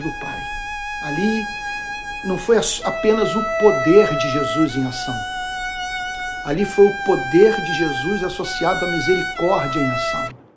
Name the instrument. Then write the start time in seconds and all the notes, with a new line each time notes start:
violin
0.00 G#5
2.81 E5
4.68 F#5
6.58 G5
8.42 F#5
9.35 E5